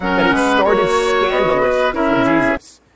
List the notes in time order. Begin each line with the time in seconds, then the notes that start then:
0.00 F#3 C#4 A#4 F#5
0.31 G#3 B4
0.63 A#3 F#4 C#5
1.29 B3 D#5
1.62 B4
1.92 C#4 E4 A#4 E5
2.25 G#4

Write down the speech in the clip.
that it started scandalous for Jesus.